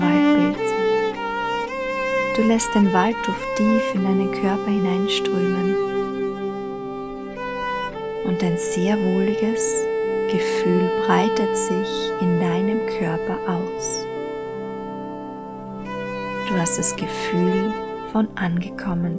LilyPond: \new Staff \with { instrumentName = "violin" } { \time 4/4 \tempo 4 = 106 d'4 a'4 ais'4 c''4~ | c''8 ais'8 a'8 ais'8 c''4 g'4~ | g'1~ | g'4 b'4 a'2~ |
a'1~ | a'1~ | a'1 | b'2 a'2 | }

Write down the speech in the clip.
Waldpilzen. Du lässt den Waldduft tief in deinen Körper hineinströmen und ein sehr wohliges Gefühl breitet sich in deinem Körper aus. Du hast das Gefühl, von angekommen